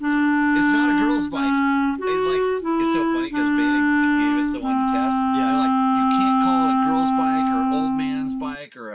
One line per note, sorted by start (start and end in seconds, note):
0.00 1.31 D4
1.31 1.97 C#4
1.98 2.61 F#4
2.61 3.27 E4
3.30 4.59 D4
4.59 8.54 C4